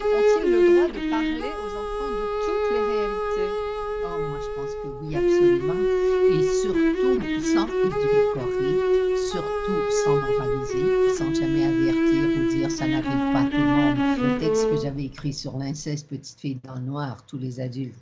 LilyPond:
\new Staff \with { instrumentName = "viola" } { \time 4/4 \tempo 4 = 129 gis'4 f'4 dis'4 gis'4~ | gis'1~ | gis'2. f'4 | fis'2~ fis'8 e'8 fis'8 dis'8 |
e'8 fis'8 gis'4 fis'2 | gis'2. fis'4 | e'2.~ e'8 dis'8 | cis'4 d'4 cis'8 b8 a4 | }